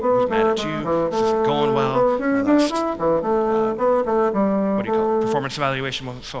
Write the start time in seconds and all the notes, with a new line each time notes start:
0.00 B3
0.29 A3
0.56 G#3
0.83 E3
1.10 A3
1.92 B3
2.18 C#4
2.45 D4
2.69 E4
2.98 E3
3.21 A3
3.77 B3
4.05 A3
4.33 G3
4.85 A3